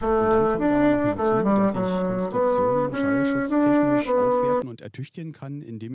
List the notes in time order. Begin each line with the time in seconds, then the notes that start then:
0.01 A3
0.58 D4
1.16 A3
1.43 G3
1.73 F#3
2.31 B3
2.91 C#4
3.49 D4
4.05 B3